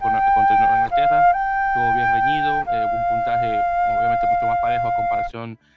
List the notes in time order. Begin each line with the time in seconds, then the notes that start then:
0.00 G5
0.91 F5
1.32 G5
2.65 F5